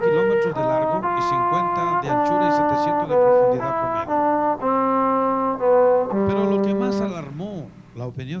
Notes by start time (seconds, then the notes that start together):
0.00 A#4
0.54 D#4
1.02 F4
2.07 D4
3.07 B3
3.59 E4
4.07 D4
4.61 C4
5.58 B3
6.11 G3